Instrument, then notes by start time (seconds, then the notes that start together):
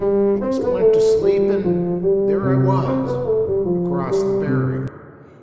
tuba
0.00 G3
0.41 C4
0.63 B3
0.79 A3
1.21 G3
1.64 F3
2.01 G3
2.42 C3
2.85 C4
3.06 B3
3.25 A3
3.47 G3
3.64 F3
4.09 G3
4.46 C3